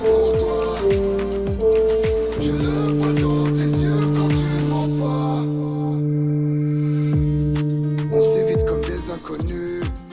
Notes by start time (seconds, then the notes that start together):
0.00 A3
0.79 G3
1.58 A3
2.37 D3
8.09 A3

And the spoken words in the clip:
pour toi. Je le vois dans tes yeux quand tu mens pas. On s'évite comme des inconnus.